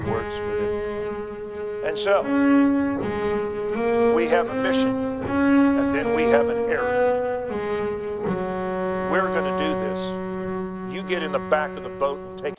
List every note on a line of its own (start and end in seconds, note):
0.04 2.23 G#3
2.23 2.98 C#4
3.02 3.75 G#3
3.75 4.47 A#3
4.47 5.22 C4
5.26 6.01 C#4
6.01 6.76 A#3
6.76 7.50 B3
7.50 8.25 G#3
8.27 12.55 F#3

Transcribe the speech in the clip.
works within me. And so, we have a mission, and then we have an error. We're going to do this. You get in the back of the boat and take